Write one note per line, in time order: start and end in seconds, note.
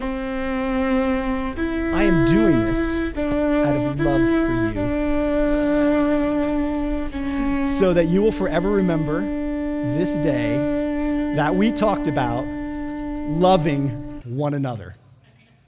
0.00 1.56 C4
1.56 3.14 E4
3.15 3.94 D4
3.98 4.74 E4
4.74 7.11 D4
7.11 7.88 C#4
7.88 14.20 D4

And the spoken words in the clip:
I am doing this out of love for you so that you will forever remember this day that we talked about loving one another.